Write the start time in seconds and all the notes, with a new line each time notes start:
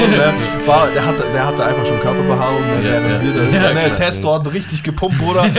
0.00 G3 D4 B4 G5
0.39 A3 A4 E5
0.64 D5
0.81 C#4 E5
1.18 D3 F#4 D5
2.01 F#3
2.40 A3 C#4 E5
2.81 D4 F#5
3.19 C#4 E4 G5
3.61 D4 F#5
3.83 C#4